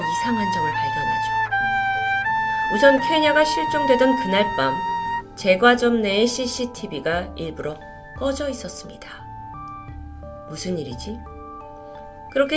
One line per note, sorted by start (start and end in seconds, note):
0.00 0.73 A#5
0.73 1.48 A5
1.50 2.24 G5
2.24 2.99 A5
2.99 5.23 A#5
5.23 12.35 G5